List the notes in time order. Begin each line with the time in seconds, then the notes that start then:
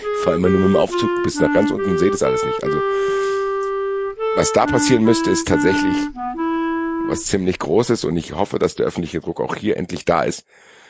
0.00 G#4
0.41 G4
0.89 F4
1.32 D4
1.75 G4
2.20 A4
2.62 G4
4.16 A4
4.61 D4
5.00 E4
5.45 D4
6.12 B3
6.34 E4